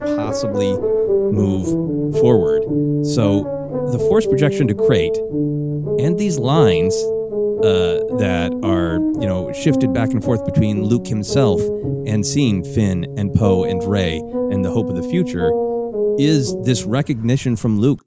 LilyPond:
\new Staff \with { instrumentName = "tuba" } { \time 4/4 \tempo 4 = 113 d'8 cis'8 b8 a8 g8 fis8 e8 d8 | a4 d4 d'8 cis'8 b8 a8 | g4 a4 d4 gis4~ | gis16 a4. gis8 a4 b8.~ |
b16 e'8 dis'8 cis'4 c'4 cis'8.~ | cis'16 fis4 gis4 cis4.~ cis16~ | cis4~ cis16 ais4.~ ais16 b4~ | b4 ais4 gis4 fis4 | }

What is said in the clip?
possibly move forward? So the force projection to Crait and these lines uh, that are, you know, shifted back and forth between Luke himself and seeing Finn and Poe and Rey and the hope of the future is this recognition from Luke